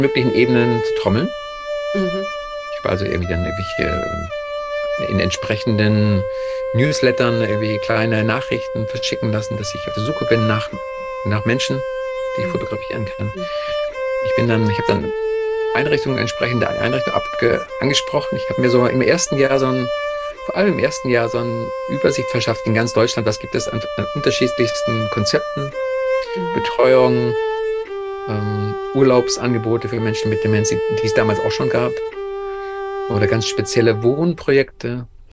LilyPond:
\new Staff \with { instrumentName = "violin" } { \time 4/4 \tempo 4 = 56 a'4 d''2 e''4 | d''4 c''2.~ | c''4 d''4 c''2~ | c''8 d''8 c''8 ais'8 a'4 d''4~ |
d''8 c''4. d''4 c''4~ | c''2 d''2 | c''8 ais'8 a'4 g'2 | a'2 g'2 | }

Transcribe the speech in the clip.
möglichen Ebenen zu trommeln. Mhm. Ich habe also irgendwie dann irgendwelche in entsprechenden Newslettern irgendwie kleine Nachrichten verschicken lassen, dass ich auf der Suche bin nach, nach Menschen, die ich mhm. fotografieren kann. Mhm. Ich bin dann, ich habe dann Einrichtungen, entsprechende Einrichtungen abge, angesprochen. Ich habe mir so im ersten Jahr so ein, vor allem im ersten Jahr so eine Übersicht verschafft in ganz Deutschland. Was gibt es an, an unterschiedlichsten Konzepten, mhm. Betreuung, ähm, Urlaubsangebote für Menschen mit Demenz, die es damals auch schon gab. Oder ganz spezielle Wohnprojekte,